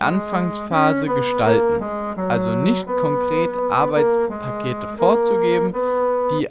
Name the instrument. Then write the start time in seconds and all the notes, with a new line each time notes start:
bassoon
0.00 G#3
0.69 C#4
1.06 B3
1.44 A#3
1.79 G#3
2.16 F#3
2.85 B3
3.94 A#3
4.29 G#3
4.98 A#3
5.72 B3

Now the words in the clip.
Anfangsphase gestalten. Also nicht konkret Arbeits Pakete vorzugeben, die